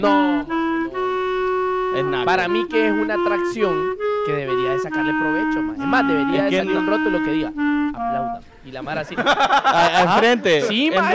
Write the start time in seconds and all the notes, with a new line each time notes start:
0.00 D4
0.46 E4
0.91 F#4
2.44 F4
2.68 D#4
3.10 F4
3.56 F#4
3.96 G#4
4.44 F#4
4.87 D#4
5.74 C#4
6.63 D#4
7.53 D4
7.94 A#3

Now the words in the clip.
No, maje, no, no, no, no. no. Es naco. Para mí que es una atracción que debería de sacarle provecho, más. Es más, debería Es de que salir no- un rótulo que diga, aplaudan. Y la mara así, Al frente, Sí, en mae.